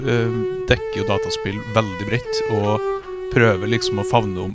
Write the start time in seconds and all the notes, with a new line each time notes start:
0.01 F#4
0.75 A4
1.50 B4
2.24 A4
2.65 G4
3.04 F#4